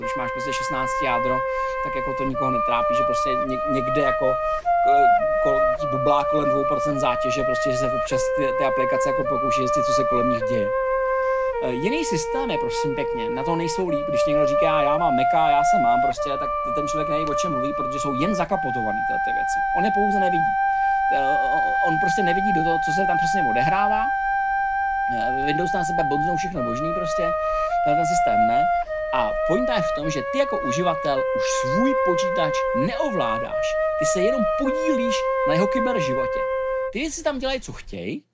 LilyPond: \new Staff \with { instrumentName = "flute" } { \time 4/4 \tempo 4 = 52 c''2 d''4 dis''4 | f''8 dis''8 d''4 dis''4 c''4 | d''4 c''4 ais'2 | d''4 f''4 d''2 |
g''1~ | g''2. dis''4 | f''4 dis''4 cis''4 c''4~ | c''8 cis''8 dis''4 c''2 | }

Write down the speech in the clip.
Když máš prostě 16 jádro, tak jako to nikoho netrápí, že prostě někde jako bublá kolem 2% zátěže, prostě že se občas ty, ty aplikace jako pokouší zjistit, co se kolem nich děje. Uh, jiný systémy, prosím pěkně, na to nejsou líp. Když někdo říká, já mám Meka, já se mám prostě, tak ten člověk neví, o čem mluví, protože jsou jen zakapotovaný tyhle ty věci. On je pouze nevidí. On prostě nevidí do toho, co se tam přesně odehrává Eh, Windows na sebe bonznou všechno možný prostě, ten, ten systém ne. A pointa je v tom, že ty jako uživatel už svůj počítač neovládáš. Ty se jenom podílíš na jeho kyberživotě. Ty věci tam dělají, co chtějí